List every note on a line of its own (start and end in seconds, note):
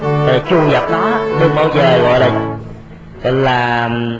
0.00 0.44 D3
0.00 0.43 F#4
0.00 0.43 A4
0.00 0.43 D5
0.43 0.87 G#3
0.43 1.29 E4
0.43 0.86 B4
0.43 0.65 E5
0.66 0.87 D5
0.86 1.30 A3
0.86 1.71 A4
0.86 1.28 C#5
1.28 1.72 D3
1.28 1.73 F#4
1.28 2.14 B4
1.72 2.15 E3
1.72 1.95 E4
1.72 2.17 G#4
1.96 2.17 D4
2.16 2.59 A2
2.16 2.60 C#4
2.16 2.61 E4
2.16 2.59 A4